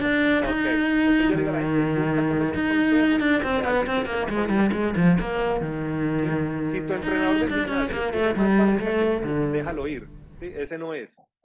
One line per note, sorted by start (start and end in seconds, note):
0.00 0.44 D4
0.45 1.33 D#4
1.33 2.54 D#3
2.54 3.20 D#4
3.20 3.42 D4
3.43 3.64 C4
3.64 3.86 B3
3.86 4.05 C4
4.05 4.27 A#3
4.29 4.48 G#3
4.48 4.70 G3
4.72 4.94 G#3
4.96 5.18 F3
5.20 5.60 A#3
5.60 7.02 D#3
7.02 7.46 D#4
7.49 7.67 D4
7.67 7.89 C#4
7.91 8.13 A#3
8.13 8.35 A3
8.35 8.79 G3
8.79 9.23 A3
9.23 9.67 D3